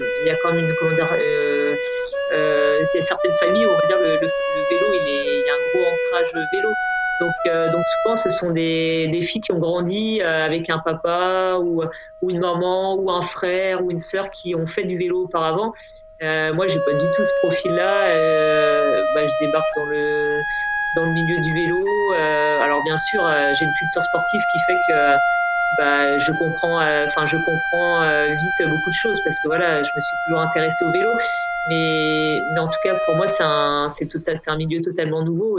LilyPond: \new Staff \with { instrumentName = "clarinet" } { \time 4/4 \tempo 4 = 57 b'2 cis''4 d''4 | cis''4 b'4 fis''4 e''4 | dis''1~ | dis''2.~ dis''8. cis''16~ |
cis''8. dis''2 gis''4~ gis''16~ | gis''8. ais''4 g''4 f''4~ f''16~ | f''4 g''2. | f''2. dis''4 | }